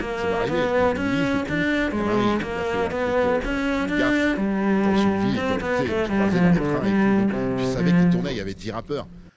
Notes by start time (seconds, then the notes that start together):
0.00 A#3
0.48 B3
0.96 C#4
1.48 D4
1.91 G#3
2.42 A#3
2.90 B3
3.44 C#4
3.88 D4
4.37 G3
5.35 C4
5.60 B3
5.88 A3
6.09 G3
6.31 F3
6.58 D3
6.81 G3
7.32 C3
7.77 F3